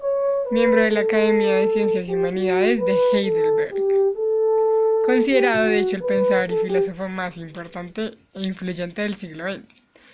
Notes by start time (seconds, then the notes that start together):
0.00 C#5
0.45 B4
0.88 A4
2.07 G4
2.31 F#4
2.77 B4
3.22 A4
3.70 G4
4.15 A4
5.30 G4
5.51 F#4
6.00 B4
6.48 A4
6.68 G4